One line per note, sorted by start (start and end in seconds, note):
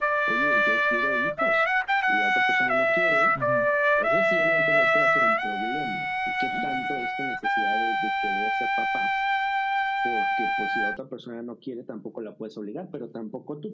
0.01 1.35 D5
1.37 1.65 E5
1.65 1.82 F#5
1.87 2.02 G5
2.02 2.69 F#5
2.69 3.36 E5
3.40 4.03 D5
4.03 5.37 E5
5.37 7.40 F#5
7.43 10.97 G5